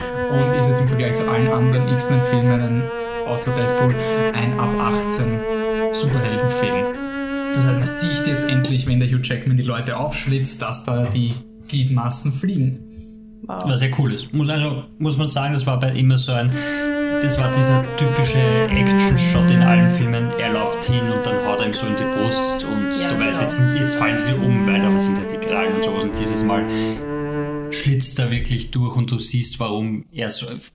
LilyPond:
\new Staff \with { instrumentName = "cello" } { \time 4/4 \tempo 4 = 69 b4 a4 b4 ais4 | b8 a8 gis4 a4 b4 | cis'4 d'4 a2~ | a1~ |
a2. d'4 | c'8 ais8 a8 g8 f4 ais4 | b4 c'4 cis'4 d'4 | g4 a4 a,4 d4 | }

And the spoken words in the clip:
und ist jetzt im Vergleich zu allen anderen X-Men-Filmen, außer Deadpool, ein ab 18 Superheldenfilm. Das heißt, man sieht jetzt endlich, wenn der Hugh Jackman die Leute aufschlitzt, dass da die Gliedmaßen fliegen. Wow. Was sehr cool ist. Muss, also, muss man sagen, das war bei immer so ein, das war dieser typische Action-Shot in allen Filmen. Er läuft hin und dann haut er ihm so in die Brust und Ja, du weißt, genau. jetzt, jetzt fallen sie um, weil da sind ja die Krallen und sowas. Und dieses Mal schlitzt er wirklich durch und du siehst, warum er so